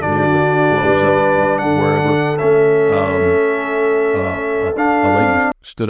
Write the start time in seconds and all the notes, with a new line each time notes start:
0.00 D3 D4 F#4 D5
0.82 G3 B4
1.58 D3 A4 F#5
2.38 A3 C#4 E5
4.75 D4 F5
5.18 C4